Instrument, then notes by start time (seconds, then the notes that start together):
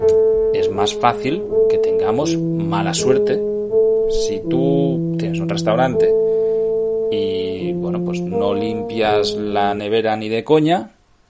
tuba
0.00 A3
0.74 G#3
1.50 A3
2.21 E3
2.98 G#3
3.69 A3
4.43 E3
5.92 A3
7.60 F3
8.31 A#3
9.05 G#3